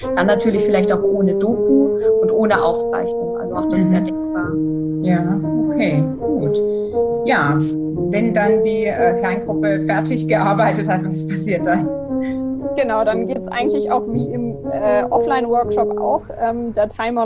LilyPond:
\new Staff \with { instrumentName = "tuba" } { \time 4/4 \tempo 4 = 119 c'8 ais8 gis4 g4 gis4 | a4 ais2 dis'4~ | dis'8. dis2 dis'8 d'8 c'16~ | c'16 ais8 gis4 ais4 dis4 f16~ |
f8. a4 ais4 dis4~ dis16~ | dis2. dis'8 cis'8 | c'4 cis'4 fis4 gis4 | cis4 cis'8 b8 ais4 gis4 | }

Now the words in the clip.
dann natürlich vielleicht auch ohne Doku und ohne Aufzeichnung. Also auch das mhm. wäre denkbar. Ja, okay, gut. Ja, wenn dann die äh, Kleingruppe fertig gearbeitet hat, was passiert dann? Genau, dann geht es eigentlich auch wie im äh, Offline-Workshop auch. Ähm, der Timer